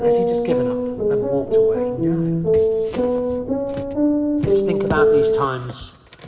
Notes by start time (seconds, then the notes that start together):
0.00 A#3
0.48 B3
0.98 G#3
1.21 C#4
1.49 A3
1.74 B3
1.97 E3
2.44 A3
2.96 B3
3.48 C#4
3.94 D4
4.45 G3
4.95 A3